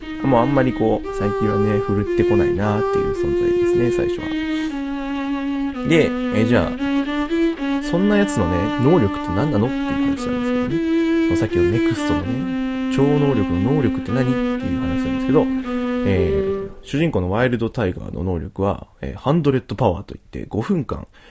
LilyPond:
\new Staff \with { instrumentName = "viola" } { \time 4/4 \tempo 4 = 115 dis'2 g'2 | f'4 g'4 f'2 | dis'4 cis'2 b4~ | b4 cis'8 d'8 e'8 cis'8 d'4~ |
d'2~ d'8 cis'4 b8~ | b8 e'4. f'8 e'8 d'8 c'8~ | c'2. b4 | c'2 b4 g4 | }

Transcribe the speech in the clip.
もうあんまりこう、最近はね、振るってこないなーっていう存在ですね、最初は。で、えーじゃあ、そんなやつのね、能力って何なのっていう話なんですけどね。そのさっきのネクストのね、超能力の能力って何っていう話なんですけど、えー主人公のワイルドタイガーの能力は、えーハンドレッドパワーといって5分間